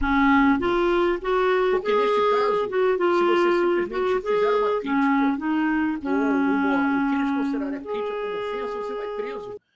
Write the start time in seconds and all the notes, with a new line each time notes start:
0.01 C#4
0.59 F4
1.21 F#4
1.82 G#4
2.69 F#4
2.97 F4
3.90 F#4
4.22 G#4
4.82 C#4
5.37 D#4
6.02 C#4
7.81 G#4